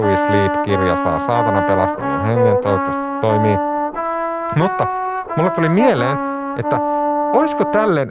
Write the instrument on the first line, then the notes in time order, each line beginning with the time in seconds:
trombone
0.01 D4
0.67 C#4
1.32 D4
1.99 C#4
2.32 B3
2.63 C#4
3.26 D4
3.95 E4
4.59 F#4
5.29 E4
5.76 D4
5.95 C#4
6.61 D4